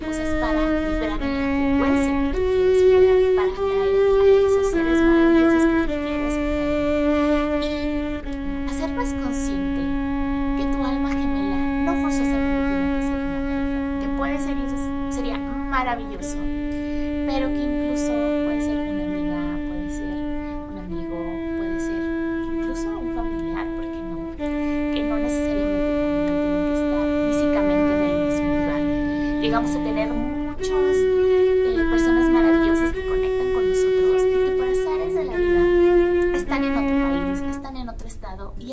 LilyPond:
\new Staff \with { instrumentName = "viola" } { \time 4/4 \tempo 4 = 51 dis'4 cis'4 fis'4 g'4 | e'4 d'2 cis'4~ | cis'1~ | cis'4.~ cis'16 d'2~ d'16~ |
d'4.~ d'16 e'2~ e'16~ | e'8. d'2.~ d'16~ | d'2 fis'4 e'4 | fis'2 f'4 cis'4 | }